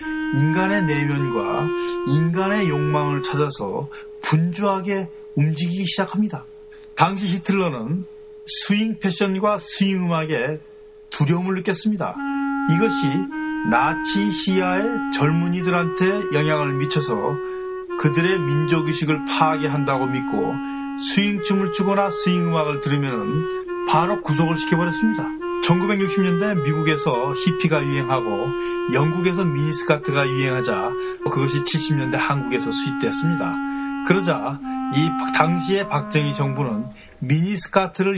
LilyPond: \new Staff \with { instrumentName = "clarinet" } { \time 4/4 \tempo 4 = 52 dis'4 f'4 fis'4 gis'4~ | gis'1~ | gis'2~ gis'8 cis'4 dis'8~ | dis'8 cis'4 fis'2 f'8~ |
f'8 cis'2 gis'4. | fis'8 f'8 dis'4 f'8 g'8 gis'8 fis'8 | f'2 fis'4 f'8 dis'8 | cis'2 c'4 gis4 | }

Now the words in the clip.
인간의 내면과 인간의 욕망을 찾아서 분주하게 움직이기 시작합니다. 당시 히틀러는 스윙 패션과 스윙 음악에 두려움을 느꼈습니다. 이것이 나치 시야의 젊은이들한테 영향을 미쳐서 그들의 민족의식을 파괴한다고 믿고 스윙 춤을 추거나 스윙 음악을 들으면 바로 구속을 시켜버렸습니다. 1960년대 미국에서 히피가 유행하고 영국에서 미니스카트가 유행하자 그것이 70년대 한국에서 수입됐습니다. 그러자 이 당시의 박정희 정부는 미니스카트를